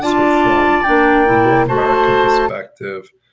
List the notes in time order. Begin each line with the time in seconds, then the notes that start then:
0.00 D4 F4 D5 A5
0.83 A#3 D4 G5
1.26 E4
1.66 A3 F#4 C5 A5